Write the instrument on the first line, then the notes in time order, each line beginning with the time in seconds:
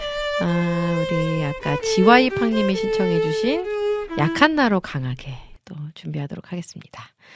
violin
0.00 D5
0.46 C5
1.61 B4
1.81 A4
2.29 G4
2.51 C5
2.73 A4
3.63 G#4
4.08 E4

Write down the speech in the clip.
아, 우리 아까 지와이팡님이 신청해 주신 약한 나로 강하게 또또 준비하도록 하겠습니다.